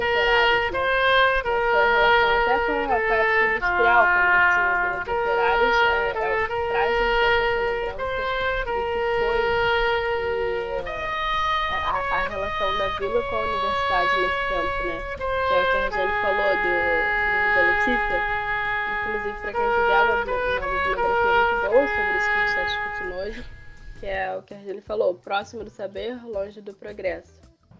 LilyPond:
\new Staff \with { instrumentName = "oboe" } { \time 4/4 \tempo 4 = 83 ais'4 c''4 ais'2 | a'4 f'2 ais'4~ | ais'8 a'8 ais'2 c''4 | ais'2. dis''4~ |
dis''8 cis''8 dis''4 cis''2~ | cis''4 c''4 gis'2~ | gis'2. ais'4 | b'8 cis''8 ais'4 gis'2 | }